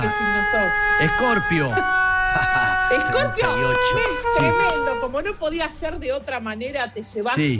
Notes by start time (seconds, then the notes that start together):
0.00 G#4
1.69 F#4
3.39 B4
4.23 A#4